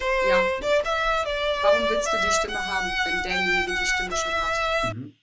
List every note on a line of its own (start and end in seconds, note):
0.00 0.61 C5
0.61 0.82 D5
0.84 1.25 E5
1.25 2.05 D5
2.05 2.46 E5
2.48 3.29 F#5
3.29 3.67 G5
3.67 4.08 F#5
4.10 4.92 E5